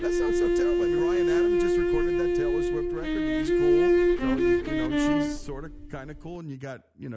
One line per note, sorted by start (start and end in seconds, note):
0.00 3.02 F4
3.02 3.47 D#4
3.47 4.17 F4
4.18 4.38 C4
4.38 4.61 F4
4.66 4.89 D#4
4.89 5.36 D4